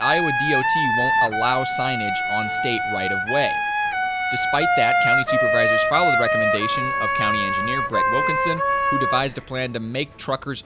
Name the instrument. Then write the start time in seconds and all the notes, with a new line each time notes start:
trumpet
0.00 G#5
0.62 A5
1.31 F#5
3.26 G#5
3.92 F#5
4.59 F5
5.26 D#5
5.93 F5
6.24 D#5
6.59 C#5
7.92 C5
8.57 C#5